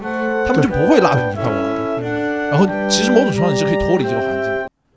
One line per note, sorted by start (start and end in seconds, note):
0.00 0.67 A3
0.00 0.68 A4
0.00 0.67 C5
0.00 0.69 F#5
0.67 1.35 B3
0.67 1.34 D4
0.67 1.34 B4
0.67 1.35 G5
1.34 2.00 C#4
1.34 1.99 E4
1.34 2.69 A4
1.34 2.01 E5
1.99 3.31 D4
1.99 2.67 D4
1.99 2.67 F#5
2.67 4.01 G3
2.67 3.35 B4
2.67 3.34 G5
3.31 4.64 G4
3.31 4.02 D5
3.31 4.02 A#5
4.02 4.68 C4
4.02 4.68 E5
4.02 4.68 G5